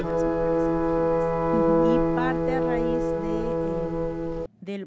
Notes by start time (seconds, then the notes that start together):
0.00 E3 E4 G#4 B4